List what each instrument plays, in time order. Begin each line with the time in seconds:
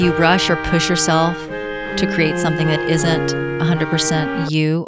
0.00 double bass D#3, viola D#4, oboe G4, clarinet A#4
1.48 double bass G#3, oboe G#4, clarinet C5
1.88 double bass G3
2.23 double bass F3, viola F4
2.63 double bass D#3
2.99 double bass C#3, clarinet A#4
3.72 double bass D#3, viola D#4, oboe G4
4.13 viola C#4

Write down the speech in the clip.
you rush or push yourself to create something that isn't 100% you